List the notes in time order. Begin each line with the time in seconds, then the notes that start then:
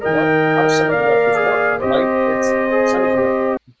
0.00 D#3 A#4 D#5 G5
0.88 A#3 D5 F5
1.34 G#4
1.79 C4 G4 C5 D#5
2.70 G#4
3.15 G4